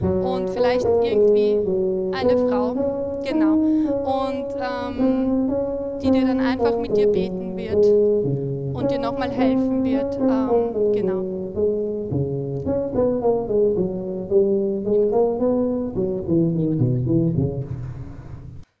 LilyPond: \new Staff \with { instrumentName = "tuba" } { \time 4/4 \tempo 4 = 109 fis4 b8 ais8 gis4 fis4 | b4 cis'4 dis'4 cis'4~ | cis'4 c'4 cis'4 c'4 | ais8 gis8 fis4 gis4 cis4 |
cis'4 c'4 cis'8 c'8 ais8 gis8 | fis4 gis4 cis4 cis'8 b8 | ais8 gis8 fis4 g4 gis8 ais8 | b4 fis8 e8 dis8 b,8 e8 cis8 | }